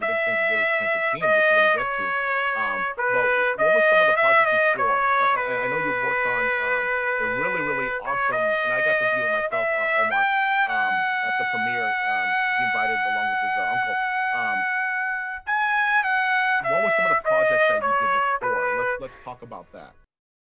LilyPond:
\new Staff \with { instrumentName = "trumpet" } { \time 4/4 \tempo 4 = 101 e''2 dis''4 cis''4~ | cis''4 b'4 dis''4 e''8 dis''8 | cis''4 b'2.~ | b'4. cis''8 dis''2 |
e''4 g''4 fis''2~ | fis''1~ | fis''2 gis''4 fis''4 | e''4 dis''4 cis''4 b'4 | }